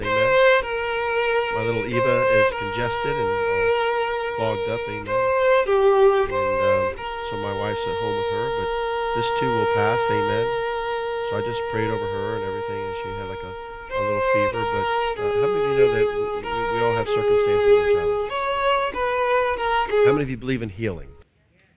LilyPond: \new Staff \with { instrumentName = "violin" } { \time 4/4 \tempo 4 = 95 c''4 ais'2 c''4 | ais'1 | c''4 g'4 c''4 ais'4~ | ais'1~ |
ais'1~ | ais'2 c''4 ais'4 | gis'2 ais'4 gis'4~ | gis'4 cis''4 b'4 ais'8 gis'8 | }